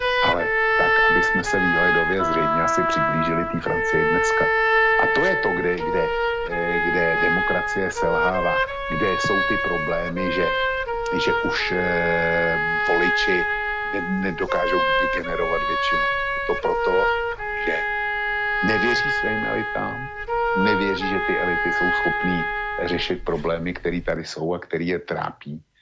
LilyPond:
\new Staff \with { instrumentName = "oboe" } { \time 4/4 \tempo 4 = 83 b'8 a'4. gis'4 e'4~ | e'4 a'2. | ais'4 gis'2 ais'8 c''8 | cis''2 c''4 ais'4 |
gis'1 | c''4 cis''2 ais'4 | gis'1 | ais'4 gis'2. | }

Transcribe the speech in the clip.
Ale tak, aby jsme se výhledově zřejmě asi přiblížili té Francii dneska. A to je to, kde, kde, eh, kde demokracie selhává, kde jsou ty problémy, že, že už eh, voliči nedokážou vygenerovat většinu. Je to proto, že nevěří svým elitám, nevěří, že ty elity jsou schopný řešit problémy, které tady jsou a které je trápí.